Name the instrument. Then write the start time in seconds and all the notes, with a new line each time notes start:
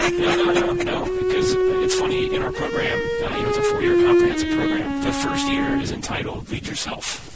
viola
0.00 F4
1.02 F#4
2.54 A#4
3.32 G#4
3.82 F4
4.31 D#4
4.83 C#4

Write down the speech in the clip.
no, no, no, no. Because it's funny in our program, uh, you know, it's a four-year comprehensive program. The first year is entitled "Lead Yourself,"